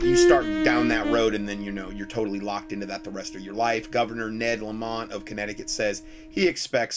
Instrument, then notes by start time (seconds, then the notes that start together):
viola
0.01 F4
0.40 D#4
1.02 D4
1.22 D#4